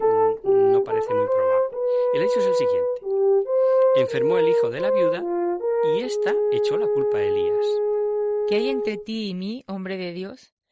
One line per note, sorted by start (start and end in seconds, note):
0.00 0.40 A4
0.43 0.87 G4
0.88 1.07 A4
1.07 1.27 B4
1.27 1.70 C5
1.72 3.01 B4
3.02 3.45 G4
3.45 4.08 C5
4.08 4.72 A#4
4.76 5.17 C5
5.17 5.60 F4
5.60 6.03 A#4
6.03 9.05 G#4